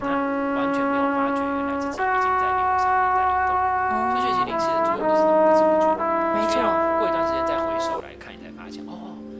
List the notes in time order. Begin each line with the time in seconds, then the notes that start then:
0.00 C#4
1.97 F#4
4.48 E4
4.99 D#4
5.97 E4